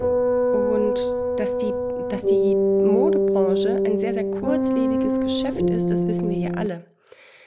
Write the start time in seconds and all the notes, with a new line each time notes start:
0.00 B3
2.22 G3
4.42 C4
5.58 F3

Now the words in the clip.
und dass die, dass die Modebranche ein sehr, sehr kurzlebiges Geschäft ist, das wissen wir ja alle.